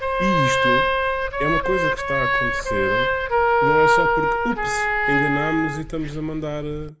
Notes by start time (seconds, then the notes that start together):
0.00 C5
1.31 C#5
1.63 C5
1.97 C#5
2.64 C5
3.30 A#4
4.56 G#4